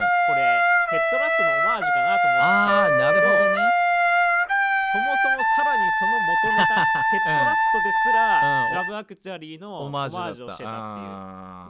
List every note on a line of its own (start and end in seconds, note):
0.00 0.87 F5
0.87 1.76 E5
1.80 2.67 F5
2.67 3.56 D5
3.56 4.45 F5
4.48 5.38 G5
5.38 8.93 A5